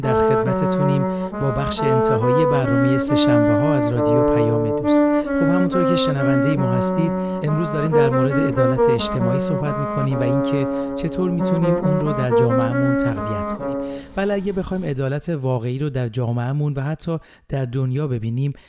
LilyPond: \new Staff \with { instrumentName = "bassoon" } { \time 4/4 \tempo 4 = 137 a4 fis2 gis4 | a4 b4 cis'4 d'4~ | d'4 d2 d'4 | cis'4 c'4 cis'4 fis4~ |
fis4 gis4 ais8 c'8 cis'8 c'8 | ais8 gis8 fis4 gis4 cis4~ | cis2 fis8 f8 fis8 gis8 | ais8 c'8 cis'4 gis4 cis4 | }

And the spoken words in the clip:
در خدمتتونیم با بخش انتهایی برنامه سهشنبه ها از رادیو پیام دوست. خب همونطور که شنونده ما هستید امروز داریم در مورد عدالت اجتماعی صحبت می‌کنیم و اینکه چطور می‌تونیم اون رو در جامعهمون تقویت کنیم. بله اگه بخوایم عدالت واقعی رو در جامعهمون و حتی در دنیا ببینیم